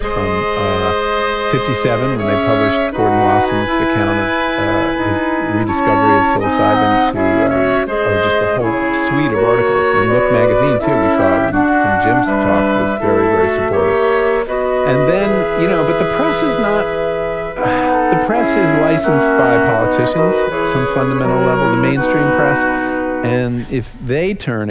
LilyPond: <<
  \new Staff \with { instrumentName = "flute" } { \time 4/4 \tempo 4 = 82 dis''2. e''4 | fis''8. gis''2. a''16~ | a''8. gis''8 fis''8 e''4 dis''4 cis''16~ | cis''4.~ cis''16 d''4 e''4 fis''16~ |
fis''8. e''2. dis''16~ | dis''8. e''2.~ e''16 | fis''4 e''2 dis''4 | cis''2 b'2 | }
  \new Staff \with { instrumentName = "oboe" } { \time 4/4 c''2. cis''4 | b'2.~ b'8. cis''16~ | cis''8. dis''4 gis'8 cis''8 c''4 gis'16~ | gis'8. cis''4. b'8 a'8 g'8 fis'16~ |
fis'8. b'4 a'4 cis''4 b'16~ | b'1~ | b'8 a'8 gis'4 fis'4. b'8~ | b'4 ais'4 fis'2 | }
  \new Staff \with { instrumentName = "clarinet" } { \time 4/4 gis'1 | fis'4 e'2.~ | e'8. dis'4 e'8 fis'8 gis'4 e'16~ | e'8. fis'2 e'4 d'16~ |
d'4.~ d'16 e'8 fis'8 g'4 fis'16~ | fis'8. gis'2.~ gis'16 | dis'4 e'4 cis'4 dis'8 fis'8 | gis'4 fis'8 e'8 dis'2 | }
  \new Staff \with { instrumentName = "bassoon" } { \time 4/4 gis2. cis'4 | dis'4 e'4.~ e'16 dis'4 cis'16~ | cis'8. c'4 cis'4 gis4 cis16~ | cis8. ais4 b4 cis'4 d'16~ |
d'8. g4 a4 ais4 b16~ | b8. e2.~ e16 | b4 cis'4 ais4 b8 dis8 | e8 cis8 fis4 b,2 | }
>>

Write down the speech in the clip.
from uh, 57 when they published Gordon Wasson's account of uh, his rediscovery of psilocybin to um, oh just a whole suite of articles. And Look magazine too we saw when from Jim's talk was very very supportive. And then you know but the press is not the press is licensed by politicians some fundamental level the mainstream press and if they turn